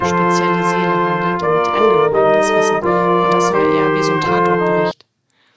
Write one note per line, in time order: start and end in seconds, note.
0.00 1.40 F3
0.00 2.10 F4
0.00 1.43 A4
0.00 1.40 C5
1.40 1.76 A#3
1.40 2.45 A#4
1.40 2.12 D5
1.78 2.11 A3
2.11 2.82 G3
2.11 2.81 D#4
2.11 2.83 D#5
2.45 2.80 A4
2.81 3.53 F3
2.81 3.52 F4
2.81 4.23 A#4
2.81 3.53 D5
3.52 4.23 D#3
3.52 4.23 G4
3.52 4.91 C5
4.23 4.91 F3
4.23 4.59 F4
4.23 4.91 A4
4.59 4.91 D#4